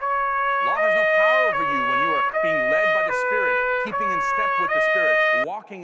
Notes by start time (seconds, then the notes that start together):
0.00 C#5
0.75 D#5
1.52 C#5
2.32 D#5
3.09 B4
3.92 C#5
4.68 D#5